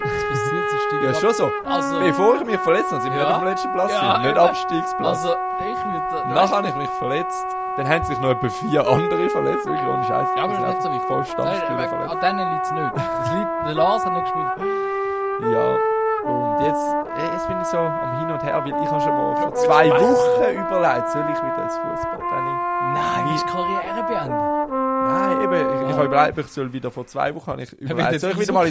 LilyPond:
\new Staff \with { instrumentName = "trombone" } { \time 4/4 \tempo 4 = 73 gis'2 cis'4 fis'4~ | fis'1~ | fis'2~ fis'8. gis'4 fis'16~ | fis'4.~ fis'16 e'4 fis'4 e'16~ |
e'8. fis'4 g'4 a'4 d'16~ | d'8. e'2 d'4 b16~ | b4 e'2 f'4~ | f'4 e'8 d'8 c'2 | }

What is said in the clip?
Was passiert? Sie steigen Ja, ab. schon so. Also, Bevor ich mich verletzt habe, sind wir Ja. nicht auf dem letzten Platz, Ja, nicht eben. Abstiegsplatz. also ich würde... Nachher habe ich mich verletzt. Dann haben sich noch etwa vier andere verletzt, wirklich ohne Scheiß. Ja, aber das ist nicht so wichtig. Fünf Stammspieler verletzt. an denen liegt es nicht. Das liegt, der Lars hat nicht gespielt. Ja, und jetzt, äh, jetzt bin ich so am Hin und Her, weil ich habe schon mal vor willst zwei? Wochen überlegt, soll ich wieder ins Fußballtraining? Nein, Mi- willst du Karriere beenden? Nein, eben, ich, ich Ah. habe überlegt, ich soll wieder vor zwei Wochen ich überlegt, du soll ich wieder mal